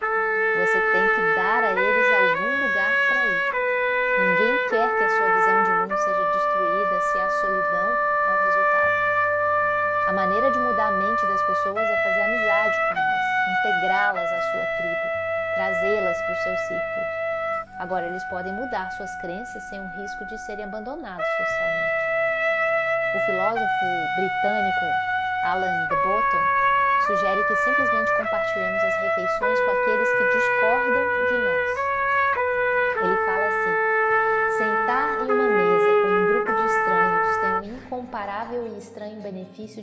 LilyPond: \new Staff \with { instrumentName = "trumpet" } { \time 4/4 \tempo 4 = 51 a'4. b'8 cis''4 b'4 | a'4 d''2.~ | d''2 e''4 fis''4 | e''2. fis''4~ |
fis''2 e''2 | fis''2 cis''4 d''4 | e''4 b'2 cis''8 b'8 | a'2 gis'4 a'4 | }